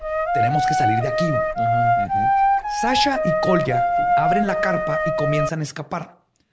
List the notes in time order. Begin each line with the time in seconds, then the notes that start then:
0.00 D#5
0.26 F5
0.48 F#5
1.00 D#5
1.54 F5
2.08 G5
2.62 G#5
3.13 D#5
3.67 F5
4.45 D#5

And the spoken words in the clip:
Tenemos que salir de aquí. güey. Ajá. Sasha y Kolya abren la carpa y comienzan a escapar.